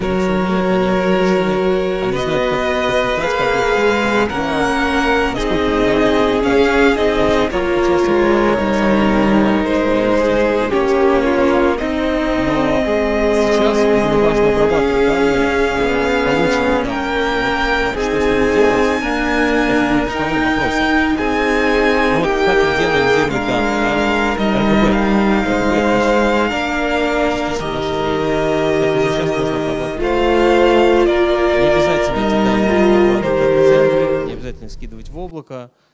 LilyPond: <<
  \new Staff \with { instrumentName = "violin" } { \time 4/4 \tempo 4 = 56 cis''2 dis''4 f''4 | fis''4 dis''4 f''8 dis''8 cis''4~ | cis''4 c''4 cis''4 dis''4~ | dis''4.~ dis''16 f''2 g''16~ |
g''8. gis''2 g''4 gis''16~ | gis''8. g''4 f''4 dis''8 f''8.~ | f''4.~ f''16 dis''2~ dis''16 | f''4 d''4 dis''4 c''4 | }
  \new Staff \with { instrumentName = "violin" } { \time 4/4 ais'2 b'2 | ais'4 gis'2 ais'4~ | ais'4. gis'8 g'8 f'8 dis'4 | gis'2.~ gis'8. ais'16~ |
ais'8. gis'4 ais'2 gis'16~ | gis'8. g'8 gis'8 ais'2 c''16~ | c''8. ais'2.~ ais'16 | c''4 ais'2. | }
  \new Staff \with { instrumentName = "viola" } { \time 4/4 fis'2. gis'4 | cis'4 dis'4 cis'8 dis'8 f'4 | dis'2 cis'4 c'4~ | c'4.~ c'16 cis'2~ cis'16~ |
cis'8. dis'4 ais4 dis'4~ dis'16~ | dis'4.~ dis'16 d'4 dis'4~ dis'16~ | dis'8. d'4 g'2~ g'16 | f'2 dis'8 f'8 g'4 | }
  \new Staff \with { instrumentName = "cello" } { \time 4/4 fis2 b4 ais8 gis8 | ais4 c'4 cis'8 c'8 ais8 gis8 | g4 gis4 ais4 c'4 | gis4.~ gis16 cis'4 b4 ais16~ |
ais8. c'4 d'4 dis'4 c'16~ | c'8. ais4 gis4 g4 gis16~ | gis8. ais4 dis2~ dis16 | a4 ais4 g4 dis4 | }
>>